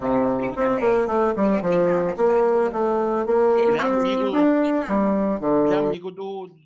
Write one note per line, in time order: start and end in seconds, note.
0.00 0.52 C3
0.56 0.80 C4
0.80 1.07 A#3
1.07 1.34 A3
1.35 1.61 G3
1.61 2.15 F3
2.16 2.71 A#3
2.72 3.26 A3
3.26 3.79 A#3
3.79 4.31 C4
4.31 4.85 D4
4.88 5.40 G3
5.40 5.94 D3